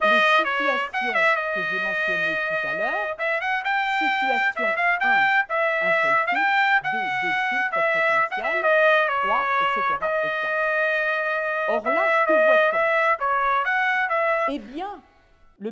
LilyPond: \new Staff \with { instrumentName = "trumpet" } { \time 4/4 \tempo 4 = 132 dis''4 cis''4 fis''8 e''8 dis''4~ | dis''2. e''8 fis''8 | g''2 e''8 f''8 g''4 | e''4.~ e''16 f''16 g''4 fis''4~ |
fis''4 e''4~ e''16 fis''16 e''8 dis''4 | cis''2 dis''2~ | dis''2 e''4 dis''4 | e''4 cis''4 fis''4 e''4 | }